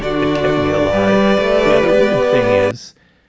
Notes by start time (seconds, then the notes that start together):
0.00 D3 D4 F#4 D5
0.91 G3 G4 B4
1.38 A3
1.85 B3